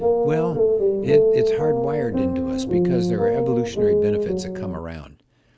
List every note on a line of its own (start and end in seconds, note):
0.00 0.54 A#3
0.55 0.79 A3
0.79 1.05 G3
1.07 1.58 A3
1.58 2.12 A#3
2.13 2.67 C4
2.69 3.18 F3
3.18 3.71 A#3
3.75 4.27 G#3
4.27 4.79 F#3